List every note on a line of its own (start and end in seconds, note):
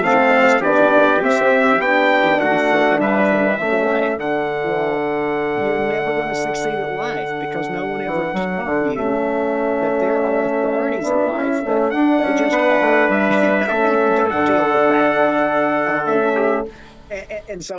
0.00 0.59 A3
0.00 0.60 C4
0.00 0.60 A4
0.00 0.62 F5
0.60 1.21 B3
0.60 1.20 D4
0.60 2.38 G4
0.60 1.22 D5
1.21 1.79 C4
1.21 1.81 C4
1.21 1.81 E5
1.79 2.38 B3
1.79 3.59 D4
1.79 2.39 G5
2.39 2.99 A3
2.39 2.99 F#4
2.39 2.99 F#5
2.99 3.58 G3
2.99 3.61 B4
2.99 4.19 E5
3.60 4.17 A3
3.60 4.19 C#4
3.60 12.51 A4
4.17 8.03 D3
4.17 8.94 D4
4.17 8.94 F#5
8.06 8.33 E3
8.33 8.63 F#3
8.65 8.95 D3
8.94 11.03 A3
8.94 11.01 C#4
8.94 11.90 E5
11.01 11.32 B3
11.01 11.30 D4
11.30 11.62 C#4
11.30 11.60 E4
11.62 11.93 A3
11.62 11.91 C#4
11.90 13.69 D4
11.90 12.20 D4
11.90 13.09 F#5
12.20 12.49 C#4
12.49 12.79 B3
12.49 13.67 B4
12.81 13.08 A3
13.08 13.68 G3
13.08 14.29 E5
13.67 14.30 A3
13.67 14.28 C#4
13.67 16.35 A4
14.28 16.05 D3
14.28 16.06 D4
14.28 16.06 F#5
16.05 16.64 A3
16.05 16.67 C#4
16.05 16.65 E5
16.35 16.65 G4